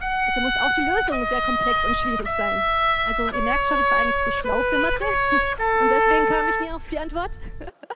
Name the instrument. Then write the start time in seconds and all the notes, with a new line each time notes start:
oboe
0.00 F#5
1.11 D#5
2.24 E5
3.32 C#5
4.44 B4
4.99 C#5
5.58 A4